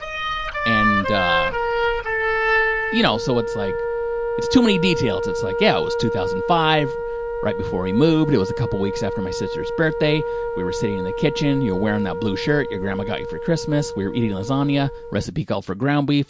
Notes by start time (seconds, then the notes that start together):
0.00 D#5
0.53 D5
1.03 C5
1.52 A#4
2.04 A4
3.04 A#4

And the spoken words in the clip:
and uh, you know, so it's like it's too many details. It's like yeah, it was 2005 right before we moved. It was a couple weeks after my sister's birthday. We were sitting in the kitchen. You were wearing that blue shirt your grandma got you for Christmas. We were eating lasagna. Recipe called for ground beef.